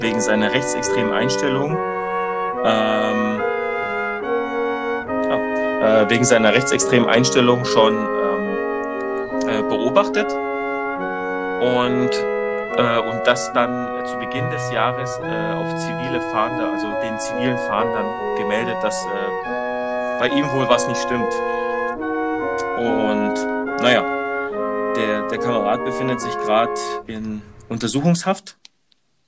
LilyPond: <<
  \new Staff \with { instrumentName = "trumpet" } { \time 4/4 \tempo 4 = 71 b'2 cis''4 dis''4 | f''4 fis''4 dis''4 f''4 | dis''1 | f''4 fis''4 e''2 |
dis''2 gis''2~ | gis''4 ais''2 gis''4~ | gis''2 fis''2 | f''4 dis''4 cis''2 | }
  \new Staff \with { instrumentName = "horn" } { \time 4/4 fis'4 b'4 ais'4 b'4~ | b'4 ais'4 gis'2 | ais'4 gis'4. g'8 gis'4~ | gis'4 ais'4 b'4 cis''4 |
b'1 | cis''4. b'8 cis''8 ais'8 dis''4 | cis''4 b'4 ais'4 gis'4~ | gis'2~ gis'8 g'8 gis'4 | }
  \new Staff \with { instrumentName = "trombone" } { \time 4/4 d'2 fis'2 | gis'4 cis'4 dis'4 cis'4~ | cis'4 c'4 cis'4 dis'4 | cis'2 gis'4 fis'4~ |
fis'2 e'2~ | e'4 fis'2. | f'2 fis'8 f'8 dis'4 | cis'4 c'4 cis'8 dis'8 f'4 | }
  \new Staff \with { instrumentName = "tuba" } { \time 4/4 b4 g4 fis4 b4 | ais8 gis8 ais4 c'4 cis'4 | g4 gis4 ais4 c'4 | cis'4 fis4 gis4 ais4 |
b4 b,4 e4 e'8 dis'8 | cis'8 b8 ais8 gis8 fis4 b4 | cis'8 b8 ais4 dis'8 cis'8 c'4 | cis'4 gis4 ais4 gis4 | }
>>